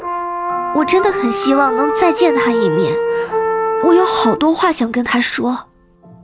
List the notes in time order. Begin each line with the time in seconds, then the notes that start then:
0.00 F4
1.11 G4
1.66 A4
2.17 A#4
3.30 A4